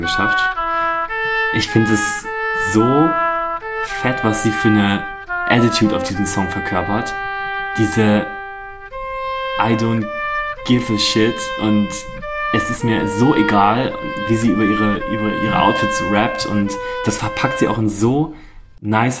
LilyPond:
\new Staff \with { instrumentName = "oboe" } { \time 4/4 \tempo 4 = 108 fis'4 e'4 a'4 gis'4 | a'4 e'4. a'8 g'4~ | g'4. f'8 e'8 c'8 g'4~ | g'1 |
c''2 d''4 c''4~ | c''2 d''4 ais'4~ | ais'4 c''4 d''4 c''4~ | c''2 b'4 c''4 | }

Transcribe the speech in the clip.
geschafft. Ich finde es so fett, was sie für eine Attitude auf diesem Song verkörpert. Diese I don't give a shit und es ist mir so egal, wie sie über ihre, über ihre Outfits rappt und das verpackt sie auch in so nice